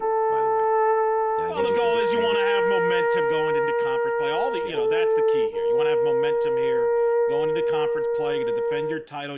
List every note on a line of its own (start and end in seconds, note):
0.00 1.56 A4
1.56 4.72 A#4
4.74 5.53 A4
5.53 9.08 A#4